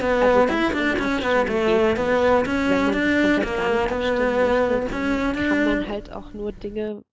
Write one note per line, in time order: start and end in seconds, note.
0.00 0.48 B3
0.48 0.72 E4
0.73 0.97 D4
0.98 1.22 C#4
1.22 1.46 B3
1.48 1.96 A3
1.96 2.45 B3
2.45 2.93 C#4
2.93 3.42 D4
3.43 3.88 A#3
3.88 4.86 B3
4.92 5.35 C#4
5.35 5.83 D4